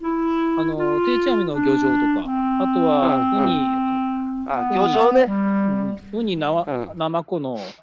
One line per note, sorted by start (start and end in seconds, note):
0.00 0.75 E4
0.76 1.50 F4
1.50 2.23 D4
2.23 4.48 C4
4.51 5.23 B3
5.23 5.98 G3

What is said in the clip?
あの、定置網の漁場とか、あとは、ウニ、うん。うん、あ、漁場ね。うん、ウニ、ナマ、ナマコの